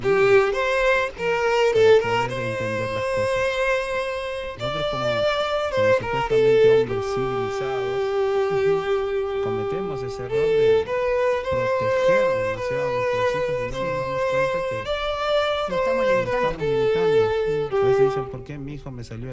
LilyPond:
\new Staff \with { instrumentName = "violin" } { \time 4/4 \tempo 4 = 105 g'4 c''4 ais'4 a'8 ais'8 | c''1 | d''2 c''8 ais'8 a'4 | g'1~ |
g'2 a'4 b'4 | c''2 b'2 | c''2 d''4. c''8~ | c''8 b'8 a'2 g'4 | }